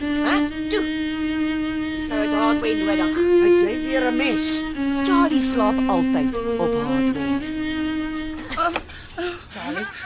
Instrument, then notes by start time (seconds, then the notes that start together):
viola
0.00 D4
0.50 D#4
2.09 D4
2.63 D#4
3.15 F4
3.67 D#4
4.75 C#4
5.30 C4
6.33 A#3
6.86 C4
7.15 C#4
7.40 D#4